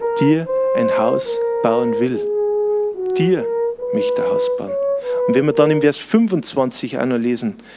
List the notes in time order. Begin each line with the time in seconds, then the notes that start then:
0.00 A#4
0.45 C5
1.25 A#4
2.10 G#4
2.94 F#4
3.34 A#4
3.78 B4
4.65 C#5
5.02 B4
5.46 A#4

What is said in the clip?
dir ein Haus bauen will. Dir möchte er Haus bauen. Und wenn wir dann im Vers 25 auch noch lesen,